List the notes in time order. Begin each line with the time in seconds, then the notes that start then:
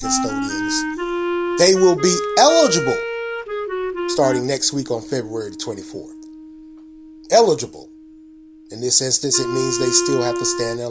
0.02 C4
0.27 C#4
0.48 D#4
0.96 F4
1.72 F#4
1.96 G#4
2.46 A#4
3.46 G#4
3.67 F#4
3.93 F4
4.18 D4
4.41 D#4
9.31 F4